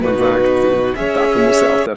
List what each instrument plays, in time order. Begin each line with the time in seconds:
0.00 cello B2, viola D#4, violin F#4 B4
0.95 cello C#4, viola G#4, violin C#5 E5